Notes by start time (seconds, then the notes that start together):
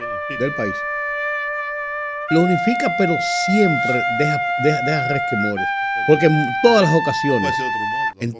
0.00 D5
2.28 F5
5.55 G5
6.81 A5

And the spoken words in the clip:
del país. Lo unifica, pero siempre deja, deja, resquemores, porque en todas las ocasiones, en